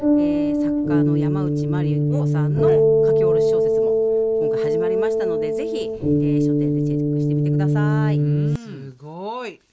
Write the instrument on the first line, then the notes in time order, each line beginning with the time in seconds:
tuba
0.00 D4
0.84 D3
2.57 A3
6.02 D3